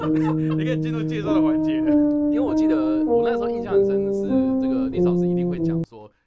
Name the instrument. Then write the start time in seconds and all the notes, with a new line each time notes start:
tuba
0.00 D#3
1.26 D#4
1.85 D4
2.47 D#4
3.06 A#3
3.70 G3
4.28 C4
4.95 F3
5.56 E3